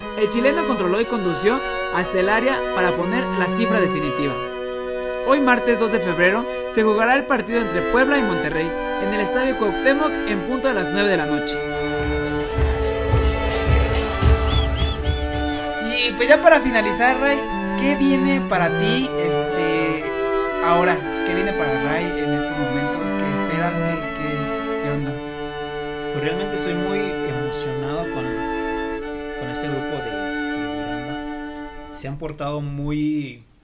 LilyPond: <<
  \new Staff \with { instrumentName = "violin" } { \time 4/4 \tempo 4 = 60 dis''4 fis''4 dis''4 cis''4 | dis''2.~ dis''8 e''8 | fis''8 g''2 fis''4.~ | fis''8 e''2~ e''8 fis''4 |
a''2~ a''8 g''8 fis''4 | e''4 g''4 fis''4 e''4~ | e''4 fis''2. | a''4 fis''2. | }
  \new Staff \with { instrumentName = "violin" } { \time 4/4 b'4 cis''4. b'8 ais'8 cis''8~ | cis''8 b'2. a'8~ | a'8 b'4 a'2~ a'8~ | a'1~ |
a'8 b'8 cis''2 d''8 cis''8 | b'4 a'4. b'4. | a'1~ | a'1 | }
  \new Staff \with { instrumentName = "viola" } { \time 4/4 gis'4 fis'2.~ | fis'2.~ fis'8 e'8~ | e'8 d'4 e'4 d'4.~ | d'8 cis'2~ cis'8 d'4 |
e'2 fis'8 g'8 a'4 | g'8 fis'8 e'8 cis'8 d'2 | cis'4 d'2. | e'4 d'2. | }
  \new Staff \with { instrumentName = "cello" } { \time 4/4 gis4 ais4 b4 fis4 | b2.~ b8 c'8~ | c'8 b4 cis'4 d'4 d8~ | d8 a2~ a8 d'4 |
cis'8 b8 a8 g8 fis8 e8 d8 d'16 d16 | e'8 d'8 cis'8 a8 d'8 b8 g8 e8 | a4 d2. | cis'4 d'2. | }
>>